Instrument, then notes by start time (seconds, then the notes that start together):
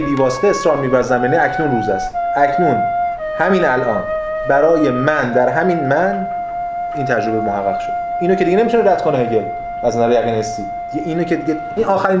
flute
0.00 C#5
1.06 F#5
2.12 F5
3.17 D#5
5.24 F5